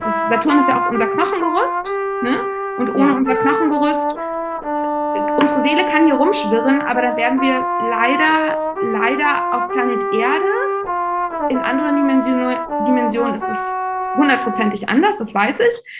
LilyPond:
\new Staff \with { instrumentName = "trombone" } { \time 4/4 \tempo 4 = 130 e'4 f'4 g'4 f'4 | g'2. a'4 | d'4 e'4 d'2~ | d'2. dis'4 |
f'2 dis'4 g'4 | f'4 g'2~ g'8 f'8~ | f'8 e'16 d'16 e'2~ e'8 d'8~ | d'8 cis'8 fis'2. | }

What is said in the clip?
Das Saturn ist ja auch unser Knochengerüst. Ne? Und ohne ja. unser Knochengerüst, unsere Seele kann hier rumschwirren, aber dann werden wir leider, leider auf Planet Erde, in anderen Dimensionen, Dimensionen ist es hundertprozentig anders, das weiß ich.